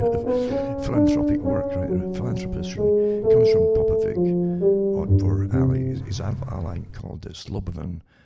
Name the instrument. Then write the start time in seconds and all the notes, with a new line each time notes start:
tuba
0.00 A#3
0.26 B3
0.49 C#4
0.93 D4
1.44 C#4
1.87 F#3
2.77 G#3
3.23 A3
4.15 F3
4.60 G3
5.07 G2
5.52 C3